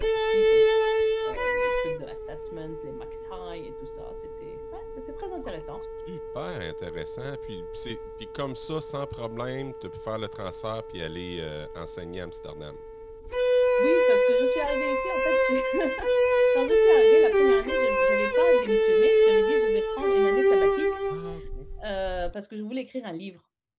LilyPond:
\new Staff \with { instrumentName = "violin" } { \time 4/4 \tempo 4 = 90 a'2 b'4 a'4~ | a'1~ | a'1~ | a'1~ |
a'1 | b'2 c''2 | b'4 a'4 g'8 c''4 b'8 | a'2 g'2 | }